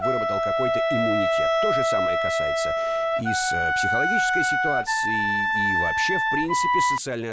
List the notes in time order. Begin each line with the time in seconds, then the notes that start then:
0.00 E5
3.23 F#5
4.86 A5
6.47 B5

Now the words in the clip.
выработал какой-то иммунитет. То же самое касается и с э, психологической ситуации, и вообще, в принципе, социальной